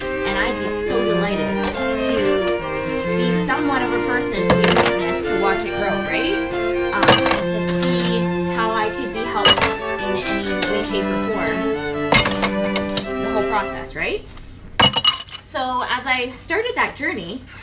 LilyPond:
<<
  \new Staff \with { instrumentName = "violin" } { \time 4/4 \tempo 4 = 138 c''2 d''4 dis''8 g''8 | f''8 dis''8 d''4 c''2 | ais'2 c''4 d''8 e''8 | f''4 g''2 f''8 g''8~ |
g''4 a''2.~ | a''4 g''16 b''8. a''4. g''8 | fis''4 e''2 fis''8 e''8 | d''2 e''2 | }
  \new Staff \with { instrumentName = "violin" } { \time 4/4 g'4 gis'2 ais'4 | c''4. ais'4. a'4 | f'2 a'4 ais'4 | a'4 d''4 c''2~ |
c''1~ | c''4. d''8 e''8 cis''8 d''8 e''8 | d''8 c''8 b'4 a'2 | b'2 g'2 | }
  \new Staff \with { instrumentName = "viola" } { \time 4/4 dis'2 f'4 dis'8 d'8 | c'4 d'8 f'8 g'8 c'8 f'8 dis'8 | d'2 f'2~ | f'2 e'4 f'4 |
e'4 f'2.~ | f'4 g'4 a'8 g'8 fis'8 e'8 | d'2 cis'4 d'4~ | d'2 c'2 | }
  \new Staff \with { instrumentName = "cello" } { \time 4/4 c'8 ais8 gis4 g8 f8 g4 | a4 ais4 dis4 f4 | ais,2 f4 ais8 c'8 | d'8 a8 ais8 g8 c'8 ais8 a8 ais8 |
c'4 f2. | f'4 e'8 d'8 cis'8 a8 b8 c'8 | b8 a8 g4 a4 d4 | g2 c'2 | }
>>